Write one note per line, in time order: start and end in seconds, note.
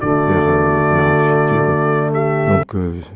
0.00 2.63 D3
0.00 2.63 A3
0.00 2.12 F#4
0.00 2.11 D5
2.12 2.63 G4
2.12 2.63 E5